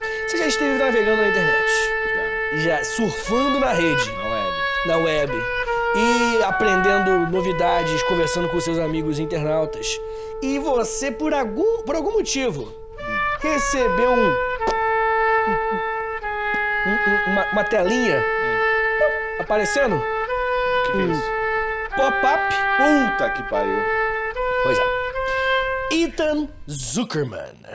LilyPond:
\new Staff \with { instrumentName = "oboe" } { \time 4/4 \tempo 4 = 74 a'1 | cis''8 b'8 cis''4. b'8 ais'4 | fis'4 b'2 a'4~ | a'1 |
d''8 cis''8 b'4 a'2 | gis'2 a'2 | gis'8 a'8 b'4 a'4 g'4~ | g'4 a'4 b'4 c''4 | }